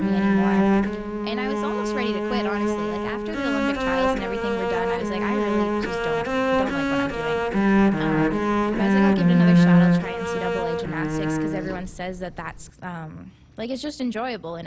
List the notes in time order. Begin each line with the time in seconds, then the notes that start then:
0.00 G3
0.85 G#3
3.33 C#4
3.75 C4
4.17 A#3
5.00 G#3
5.85 A#3
6.25 C4
6.69 C#4
7.09 A#3
7.53 G3
7.92 D#3
8.31 G#3
8.78 G3
9.17 F3
10.00 A#3
10.85 D#3